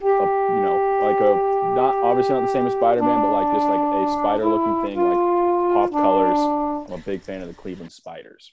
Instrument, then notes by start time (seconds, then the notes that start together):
saxophone
0.00 G4
2.95 D4
4.39 E4
4.92 F4
5.89 D4